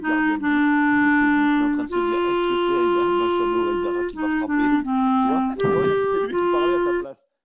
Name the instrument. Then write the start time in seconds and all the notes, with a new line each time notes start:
clarinet
0.00 D#4
0.40 D4
1.89 F4
4.12 D#4
4.45 D4
4.82 C4
5.55 G4
6.29 F4